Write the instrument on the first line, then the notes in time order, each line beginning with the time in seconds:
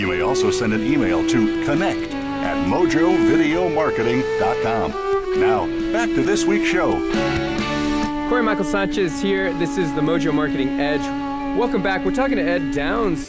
viola
0.02 F#4
0.70 E4
2.09 C#4
2.78 E4
3.52 A4
4.92 G4
5.23 F#4
5.59 E4
7.67 D4
9.07 C#4